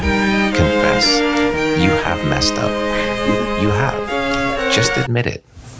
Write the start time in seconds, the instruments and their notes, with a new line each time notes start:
0.00 cello G3, viola D#4, violin A#4 G5
0.30 violin D#5
0.51 cello G#3, violin C5 F5
1.01 cello A#3, viola D4, violin A#4
1.52 cello D#3, viola D#4, violin G5
1.79 violin F5
2.01 cello G#3, violin C5 D#5
3.06 viola G#4
4.07 cello C#4, violin C#5 F5
4.55 cello C4, viola A#4, violin F#5
4.86 cello A#3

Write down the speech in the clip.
Confesse. you have messed up. You have. Just admit it